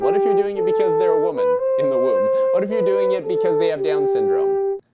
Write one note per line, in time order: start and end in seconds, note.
0.00 0.50 G4
0.55 1.34 A4
1.34 1.59 B4
1.59 2.66 C5
2.68 3.21 B4
3.22 3.76 A4
3.76 4.79 G4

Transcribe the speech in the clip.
What if you're doing it because they're a woman in the womb? What if you're doing it because they have Down syndrome?